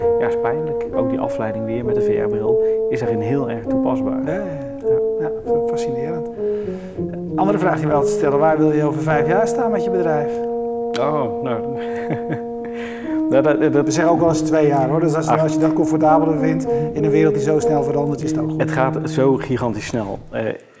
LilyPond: \new Staff \with { instrumentName = "tuba" } { \time 4/4 \tempo 4 = 99 ais4. c'8 cis'4 gis4 | a4 ais4 c'4 cis'4 | a4 ais4. gis8 fis8 f8 | dis4 gis4 dis4 ais4~ |
ais1~ | ais4. dis'2 dis8~ | dis4. dis'4 d'8 c'8 ais8 | gis4 ais4 dis2 | }